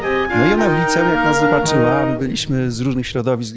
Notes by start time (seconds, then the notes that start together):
0.00 C4 G4 D#5 G#5
0.28 D4 F4 F5
0.56 D#4 A#4 G5
0.80 D#4
1.11 A#3 F5
1.36 D4
1.63 D#3 D#4 D#5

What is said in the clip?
No i ona w liceum, jak nas zobaczyła, a my byliśmy z różnych środowisk, z